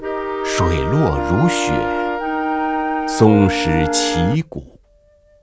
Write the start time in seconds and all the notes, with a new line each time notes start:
0.00 D#4 G4 A#4 D#5
1.11 D4 F4 F5
2.19 D#4 G5
3.25 A#3 D4 F5
3.84 G#4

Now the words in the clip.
水落如雪，松石奇古，